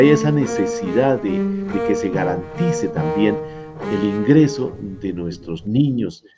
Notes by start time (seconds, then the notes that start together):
0.00 A3
0.46 A#3
0.85 G#3
1.27 G3
1.72 A#3
2.13 D#3
2.55 A#3
2.96 D#3
3.83 G#3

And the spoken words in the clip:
hay esa necesidad de, de que se garantice también el ingreso de nuestros niños